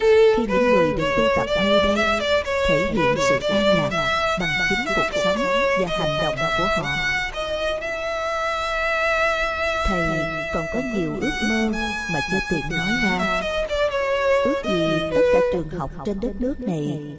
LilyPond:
\new Staff \with { instrumentName = "violin" } { \time 4/4 \tempo 4 = 123 a'4 b'4 cis''4 d''4 | e''8 d''8 cis''4 b'8 cis''8 d''4 | e''4 fis''4 e''8 d''8 cis''4 | dis''4 e''4 fis''4 dis''4 |
e''1~ | e''2. fis''4 | gis''2 fis''4 e''8 dis''8 | d''8 cis''4. dis''4 b'4 | }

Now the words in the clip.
Khi những người được tu tập nơi đây Thể hiện sự an lạc bằng chính cuộc sống và hành động của họ Thầy còn có nhiều ước mơ mà chưa tiện nói ra Ước gì tất cả trường học trên đất nước này